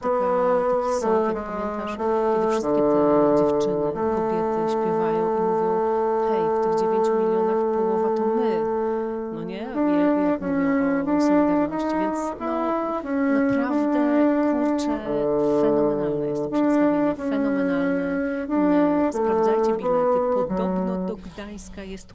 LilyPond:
\new Staff \with { instrumentName = "bassoon" } { \time 4/4 \tempo 4 = 91 b4. a8 gis4 a4 | d2 a2~ | a1~ | a2~ a8. d'4 cis'16~ |
cis'8. d'4 dis'4 e'4 cis'16~ | cis'8. d'2 d4~ d16~ | d4 d'4 cis'2 | d'4 a4 b4 fis4 | }